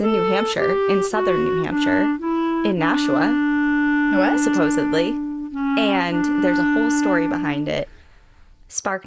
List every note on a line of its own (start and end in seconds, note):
0.00 0.55 A4
0.57 1.10 G4
1.10 1.65 F#4
1.66 2.18 D4
2.18 2.73 E4
2.76 5.51 D4
5.51 6.06 C#4
6.08 7.73 D4